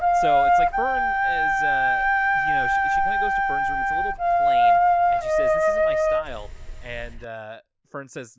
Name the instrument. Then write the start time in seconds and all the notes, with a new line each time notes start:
flute
0.00 F5
0.71 G5
4.18 F5
5.21 D#5